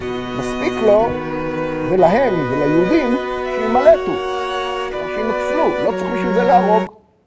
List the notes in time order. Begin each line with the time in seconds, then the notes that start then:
0.00 B2 B3 F#4 D#5
0.99 D#3 B4
1.95 B2 F#4 B4 D#5
2.94 B3
3.44 E5
3.92 A#3 C#5 F#5
4.91 B3 B4 D5
5.89 F#3 A#4 C#5